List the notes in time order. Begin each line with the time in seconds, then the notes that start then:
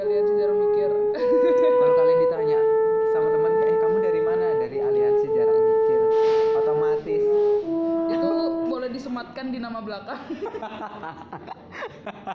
0.00 G#4
1.17 B4
2.34 A4
4.71 G#4
5.26 A4
7.05 G#4
7.62 E4